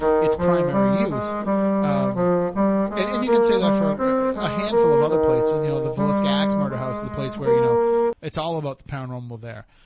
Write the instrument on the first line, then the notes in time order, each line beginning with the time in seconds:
bassoon
0.00 D#3
0.38 F3
0.72 G3
1.09 G#3
1.45 G3
2.14 F3
2.55 G3
2.89 G#3
3.25 A#3
3.60 G3
3.97 C4
4.35 G#3
4.70 A#3
5.06 D#3
5.96 G3
6.69 G#3
7.44 A#3